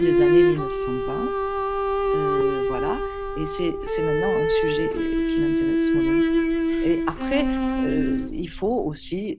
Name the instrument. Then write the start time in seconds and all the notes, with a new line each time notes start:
viola
0.00 F4
0.57 G4
3.86 A4
4.96 E4
7.17 C4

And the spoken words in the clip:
des années 1920. Euh, voilà, et c'est maintenant un sujet qui m'intéresse moi-même. Et après, euh, il faut aussi